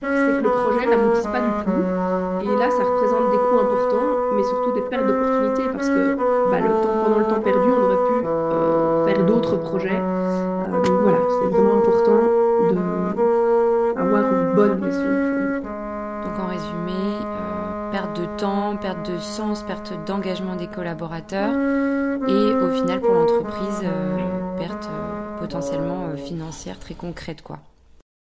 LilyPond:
\new Staff \with { instrumentName = "bassoon" } { \time 4/4 \tempo 4 = 73 cis'8 b8 ais8 gis8 fis4 b4~ | b2 c'4 cis'8 b8 | a4 b4 e2 | fis4 b4 ais4. gis8 |
ais4 c'4 cis'4 gis4~ | gis1~ | gis2 cis'4 c'4 | ais8 gis8 fis4 gis4 cis4 | }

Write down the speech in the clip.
c'est que le projet n'aboutisse pas du tout. Et là, ça représente des coûts importants, mais surtout des pertes d'opportunités parce que bah, le temps, pendant le temps perdu, on aurait pu euh, faire d'autres projets. Euh, donc voilà, c'est vraiment important d'avoir une bonne gestion du changement. Donc en résumé, euh, perte de temps, perte de sens, perte d'engagement des collaborateurs et au final pour l'entreprise, perte potentiellement financière très concrète quoi.